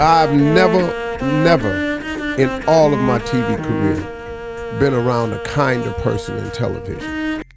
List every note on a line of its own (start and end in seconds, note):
0.02 0.39 A#3
0.39 0.79 A3
0.81 1.19 A#3
1.19 1.59 C4
1.61 2.01 D4
2.01 2.18 D#4
2.18 2.38 D4
2.41 2.61 C4
2.62 2.81 A#3
2.81 3.19 G#3
3.19 3.57 A#3
3.57 3.97 D#3
4.00 7.00 A#3
7.00 7.40 D#4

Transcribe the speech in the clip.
I've never, never in all of my TV career been around a kinder person in television.